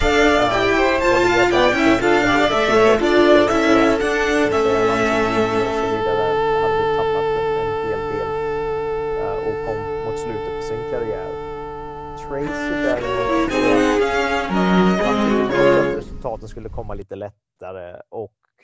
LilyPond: <<
  \new Staff \with { instrumentName = "violin" } { \time 4/4 \tempo 4 = 120 f''4 g''4 a''4 g''4 | f''4 e''4 d''4 e''4 | fis''4 e''2. | fis''1~ |
fis''1~ | fis''1~ | fis''2. gis''8 fis''8 | f''4 dis''2 cis''4 | }
  \new Staff \with { instrumentName = "violin" } { \time 4/4 d''4. c''4 f''8 d''8 e''8 | a'8 d''4 cis''8 a'2~ | a'1~ | a'1~ |
a'1~ | a'1~ | a'2 cis''4 gis'4~ | gis'4 ais'4 gis'8 fis'8 f'4 | }
  \new Staff \with { instrumentName = "viola" } { \time 4/4 a'4 g'4 f'4. e'8 | f'8 g'8 a'4 f'4 e'4 | d'4 cis'2. | d'1~ |
d'1~ | d'1~ | d'2 fis'8 e'8 dis'4 | cis'2 c'4 gis4 | }
  \new Staff \with { instrumentName = "cello" } { \time 4/4 d'4 e'4 f'4 b8 cis'8 | d'4 a4 d'4 cis'4 | d'4 a2. | d1~ |
d1~ | d1~ | d4 d'4 ais4 c'4 | cis'4 fis4 gis4 cis4 | }
>>